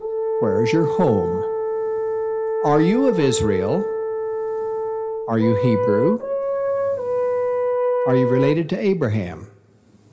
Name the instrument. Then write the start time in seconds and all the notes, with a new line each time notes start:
horn
0.00 A4
5.39 B4
6.20 C#5
6.97 B4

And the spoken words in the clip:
Where is your home? Are you of Israel? Are you Hebrew? Are you related to Abraham?